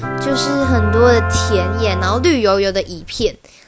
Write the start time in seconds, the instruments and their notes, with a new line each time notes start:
0.00 tuba C3, horn G3, trumpet E4, oboe G4
0.29 oboe F4
0.59 tuba F2, horn A3, trumpet C4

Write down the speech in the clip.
就是很多的田野，然后绿油油的一片，